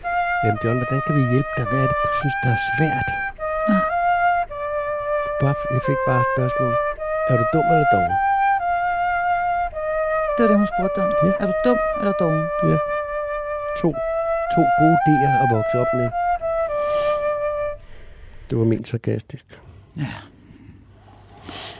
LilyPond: \new Staff \with { instrumentName = "flute" } { \time 4/4 \tempo 4 = 108 f''4 dis''2 d''4 | g''2 dis''4 f''4 | d''2~ d''8 c''4 d''8~ | d''8 dis''4 f''4 g''4 f''8~ |
f''4. dis''4 d''8 dis''16 f''16 d''8~ | d''8 dis''4 d''2~ d''8~ | d''4 e''4 f''4 g''4 | e''4 f''8 e''8 d''2 | }